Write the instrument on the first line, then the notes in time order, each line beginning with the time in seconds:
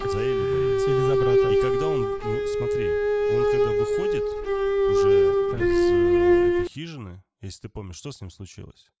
viola
0.00 G4
2.21 G#4
4.44 G4
5.59 F4